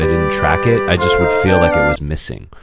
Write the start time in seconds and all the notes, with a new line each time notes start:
0.00 G3 G4 B4 D5
0.97 A3 F4 C5 F5
1.21 D#4
1.45 B3 D4 D5 G5
1.72 F5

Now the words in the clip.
I didn't track it. I just would feel like it was missing.